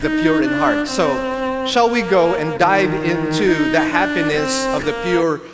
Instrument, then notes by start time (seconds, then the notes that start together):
cello
0.01 D#4
0.43 D4
0.87 C4
1.74 A#3
2.60 D#3
3.46 D#4
3.89 D4
4.35 C4
4.82 A#3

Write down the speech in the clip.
the pure in heart. So, shall we go and dive into the happiness of the pure